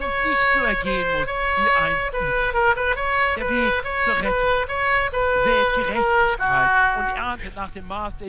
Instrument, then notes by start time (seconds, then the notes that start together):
oboe
0.00 C#5
0.85 C5
1.26 C#5
2.13 B4
2.53 A#4
2.76 B4
2.95 C#5
3.40 B4
3.84 C#5
4.24 B4
4.68 C#5
5.12 B4
5.94 A#4
6.38 F#4